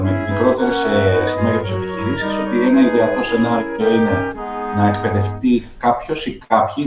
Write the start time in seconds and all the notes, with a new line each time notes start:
0.00 C#4 E4 G#4 E5
0.27 B3 D#4
0.55 A#3 C#4 F#4 F#5
0.83 E5
1.07 B3 D#4 D#5
1.36 F4 G#4
1.62 F#3 F#4 A#4 C#5
1.93 E4
2.18 G3 D#4 D#5
2.45 C#5
2.69 G#3 G#4 B4
3.24 C#3 E4 A#4
3.79 D#3 D#4 G4
4.07 C#4
4.33 G#3 B3 D#4 G#4